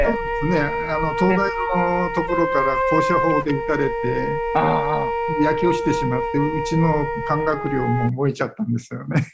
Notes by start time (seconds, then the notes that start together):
0.03 A#4
2.28 C5
3.47 A#4
7.50 G#4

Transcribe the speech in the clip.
はい、そうですね。あの、東大のところから校舎砲で撃たれて、あ焼き落ちてしまって、うちの管学寮も燃えちゃったんですよね。